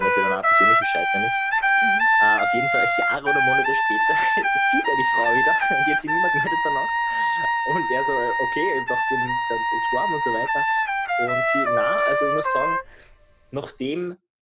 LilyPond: \new Staff \with { instrumentName = "trumpet" } { \time 4/4 \tempo 4 = 149 b'4 e''4 g''4.~ g''16 a''16 | g''4 a''4 f''2 | g''4 a''2 g''4 | ais''4 a''4 g''4 a''4 |
ais''1~ | ais''2 a''4 ais''4~ | ais''2 a''4 g''8 f''8 | e''4 d''2 c''4 | }